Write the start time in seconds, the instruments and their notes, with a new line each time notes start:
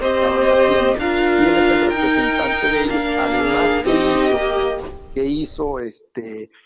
0.00 cello C4, viola G4, violin C5 D#5
0.98 cello D4, viola F4, violin A#4 F5
1.89 cello D#4, viola D#4, violin G5
2.88 cello A#3, viola D4, violin F5
3.36 violin G#4
3.84 cello C4, viola D#4, violin G4 D#5
4.31 cello A#3, viola G4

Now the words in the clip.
que estaban haciendo. Y él es el representante de ellos. Además, que hizo? Que hizo este,